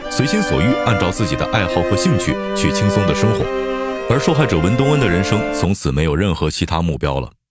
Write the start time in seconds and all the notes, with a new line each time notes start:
0.00 B3 D4 D5 G5
0.56 F5
1.11 C4 D#4 C5 D#5
1.70 F4
2.26 G3 G4 B4 D5
3.41 C4 C5 D#5
3.96 A#3
4.55 A3 C4 F5
5.10 D4